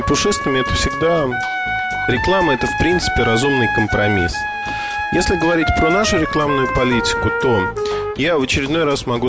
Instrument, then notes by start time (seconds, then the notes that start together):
trumpet
0.00 C#5
1.30 F#5
2.16 A5
2.57 G#5
3.01 F#5
3.42 G#5
3.87 F#5
4.31 G#5
5.60 F5
6.03 D#5
6.23 C#5
6.47 C5
6.90 A#4
7.75 G#4